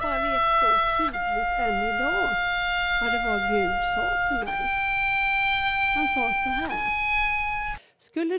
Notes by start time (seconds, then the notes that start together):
0.00 E5
1.13 F5
4.46 G5
6.69 G#5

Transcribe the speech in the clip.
bara vet så tydligt än idag vad det var Gud sa till mig. Han sa så här. Skulle